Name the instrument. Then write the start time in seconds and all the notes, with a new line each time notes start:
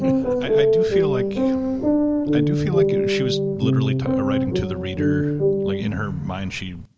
tuba
0.00 C4
0.24 B3
0.47 A3
0.90 G3
1.35 C4
1.82 D4
2.26 D3
2.72 G3
3.60 C3
4.05 C4
4.51 F#3
4.96 D3
5.39 G3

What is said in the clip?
I, I do feel like i do feel like it, she was literally t- writing to the reader like in her mind she